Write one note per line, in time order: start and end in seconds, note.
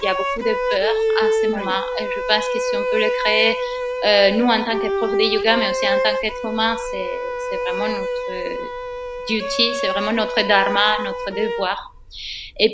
0.00 0.39 C#5
0.40 0.79 B4
0.80 1.57 A4
1.57 4.69 B4
4.70 5.46 G4
5.46 6.24 C5
6.27 9.39 B4
9.39 10.13 C#5
10.13 11.30 B4
11.31 11.70 A#4